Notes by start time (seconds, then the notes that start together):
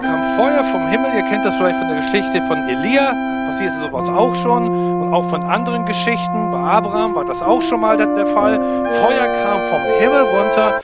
0.00 C4 E4 C5 G5
3.93 F3 F4 A5
6.93 F4
7.43 E4
7.87 D4 D5
8.39 C4
8.84 A#3 G5
9.82 A3 C5
10.33 E4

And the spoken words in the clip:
kam Feuer vom Himmel. Ihr kennt das vielleicht von der Geschichte von Elia. Da passierte sowas auch schon. Und auch von anderen Geschichten. Bei Abraham war das auch schon mal der Fall. Feuer kam vom Himmel runter,